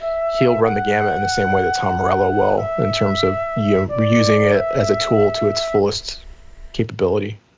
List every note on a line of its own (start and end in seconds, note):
0.00 0.62 E5
0.62 2.57 F#5
2.57 3.87 E5
3.88 4.53 D5
4.53 5.84 E5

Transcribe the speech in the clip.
he'll run the gamut in the same way that Tom Morello will in terms of you know using it as a tool to its fullest capability.